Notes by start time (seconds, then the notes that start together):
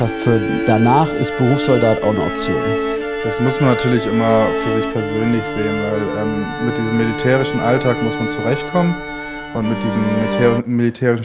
0.00 C#4 E4 A4 G5
1.02 D4 F5
1.99 A3 C#4 E5
2.96 D4 F5
3.95 A3 C#4 E5
4.95 D3 D4 F5
5.93 F#5
9.62 G3 A#4 D5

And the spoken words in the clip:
hast, für danach ist Berufssoldat auch eine Option? Das muss man natürlich immer für sich persönlich sehen, weil ähm, mit diesem militärischen Alltag muss man zurechtkommen. Und mit diesen militärischen